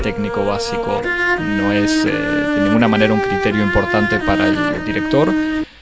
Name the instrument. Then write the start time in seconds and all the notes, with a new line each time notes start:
cello
0.00 A#3
1.03 F4
1.37 D#4
2.09 D4
2.80 G4
3.50 F4
4.20 D#4
4.54 D4
4.77 D#4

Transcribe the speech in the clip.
técnico básico no es eh, de ninguna manera un criterio importante para el director.